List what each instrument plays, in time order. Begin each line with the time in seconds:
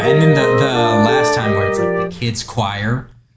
0.00 tuba G3, trombone A#3, horn A#4, trumpet D#5
0.36 tuba G#3, trombone C4
0.71 tuba A#3, trombone D4, horn F4, trumpet D5
1.04 tuba A3, horn G4
1.24 horn A4
1.41 tuba G3, trombone G4, horn A#4, trumpet D#5
1.76 tuba F3, trumpet D5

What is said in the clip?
And then the the last time where it's like the kids choir